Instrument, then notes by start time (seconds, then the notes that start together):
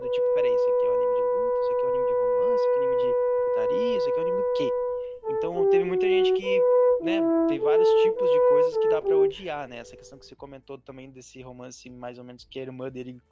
horn
0.00 B4
5.23 A4
5.54 G4
5.83 F#4
6.42 B4
7.00 E4
7.58 A4
8.16 B4
8.72 A4
9.04 G4